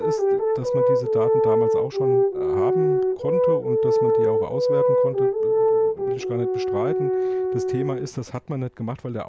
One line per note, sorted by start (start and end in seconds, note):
0.00 0.18 A4
0.18 0.39 G4
0.39 0.60 A4
0.62 1.03 B4
1.03 1.88 A4
1.92 2.31 G4
2.31 3.17 F#4
3.19 3.61 B4
3.61 4.47 A4
4.49 5.13 B4
5.13 5.32 G4
5.32 5.96 A4
5.96 6.18 G4
6.19 8.12 F#4